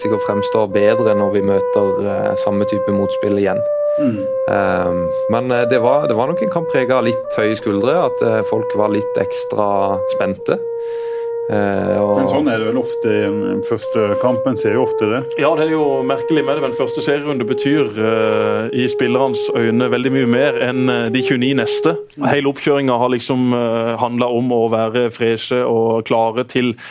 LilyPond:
\new Staff \with { instrumentName = "horn" } { \time 4/4 \tempo 4 = 87 b'4 c''4 b'4 c''4~ | c''4 d''4 c''2 | d''4 c''8 b'8 c''8 d''8 b'4~ | b'2 c''4 ais'4~ |
ais'4 c''4 ais'2 | c''4 a'4 ais'2~ | ais'4 gis'4 ais'4 gis'4~ | gis'4 ais'4 gis'8 g'8 gis'4 | }